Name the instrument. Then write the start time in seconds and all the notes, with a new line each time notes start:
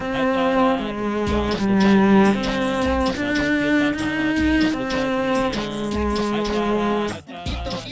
cello
0.00 C4
0.79 G#3
1.58 G3
2.34 C4
3.16 D4
3.93 D#4
4.73 C4
5.53 G#3